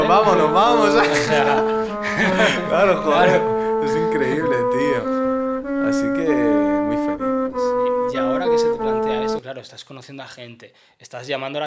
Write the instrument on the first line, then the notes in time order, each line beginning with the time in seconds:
bassoon
0.00 A3
0.62 D3
1.26 A3
1.87 G#3
2.21 F#3
2.51 G#3
3.13 A3
4.38 B3
5.02 C4
5.62 C#4
6.24 D4
7.18 C4
7.52 B3
8.12 C4
8.43 A#3
8.78 A3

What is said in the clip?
Nos vamos, nos vamos. O sea, claro, joder. Claro. Es increíble, tío. Así que muy feliz. sí. Y ahora que se te plantea esto, claro, estás conociendo a gente, estás llamando la